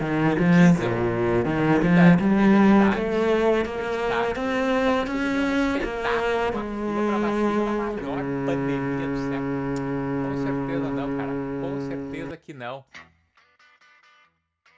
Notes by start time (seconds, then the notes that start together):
0.00 D#3
0.38 F3
0.77 A#2
1.45 D#3
1.82 F3
2.19 G3
2.94 A3
3.65 A#3
4.35 C4
5.06 C#4
5.83 A#3
6.53 G#3
8.00 C#3